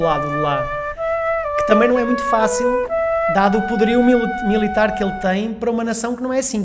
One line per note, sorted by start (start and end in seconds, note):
0.00 0.96 D5
0.96 1.43 E5
1.43 1.91 D5
1.94 2.38 C#5
2.38 2.86 B4
2.88 3.35 E5
3.35 5.27 F#5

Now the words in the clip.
lado de lá, que também não é muito fácil, dado o poderio mil militar que ele tem para uma nação que não é assim